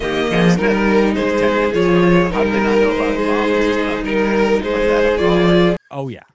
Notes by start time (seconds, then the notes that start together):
0.00 D#3 A#3 G4 D#5
0.30 F3 G#4
0.56 G3 D#4 A#4
1.15 G#3 G#4 C5
1.73 F3 F4 C#5
2.29 G3 D#4 A#4
2.88 G#3 C5
3.17 G#4
4.02 G3 A#4
4.62 G#3 G#4 C5
5.17 F3 F4 D5